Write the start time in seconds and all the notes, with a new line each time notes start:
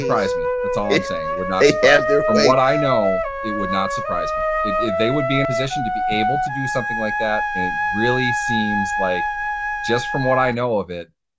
0.00 B4
0.81 C#5
1.63 D#5
2.42 E5
3.23 C#5
4.04 D#5
4.85 E5
5.68 F#5
6.47 G#5